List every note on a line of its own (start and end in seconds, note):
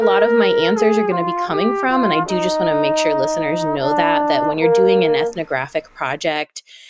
0.00 0.76 A#4
0.76 1.11 G#4
1.11 1.49 F4
1.50 1.88 G4
1.88 2.26 F4
2.27 3.79 D#4
3.80 4.56 D4
4.56 5.32 A#3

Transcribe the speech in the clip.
lot of my answers are going to be coming from. And I do just want to make sure listeners know that, that when you're doing an ethnographic project,